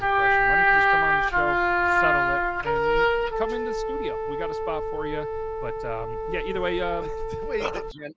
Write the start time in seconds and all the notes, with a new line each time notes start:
0.00 G4
1.31 F4
2.64 A#4
3.31 A4